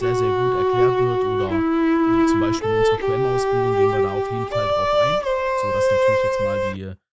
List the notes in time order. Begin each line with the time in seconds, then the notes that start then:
0.00 F#4
1.49 E4
2.60 A4
3.01 G4
4.51 D5
5.23 C5